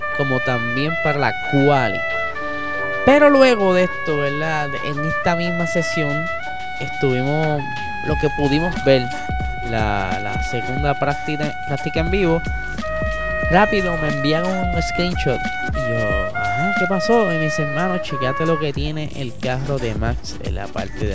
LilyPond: \new Staff \with { instrumentName = "trumpet" } { \time 4/4 \tempo 4 = 103 d''4. e''8 fis''4 e''4 | d''2 cis''2~ | cis''8 d''8 e''2 fis''4~ | fis''4 gis''2 fis''4~ |
fis''1~ | fis''2 dis''2~ | dis''4 f''4 fis''4 dis''4 | f''4 dis''2 cis''4 | }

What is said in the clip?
como también para la quali. Pero luego de esto, ¿verdad? En esta misma sesión estuvimos lo que pudimos ver la, segunda práctica, práctica en vivo rápido me enviaron un screenshot. Y yo, ajá, ¿qué pasó? Y mis hermanos, chequeate lo que tiene el carro de Max en la parte de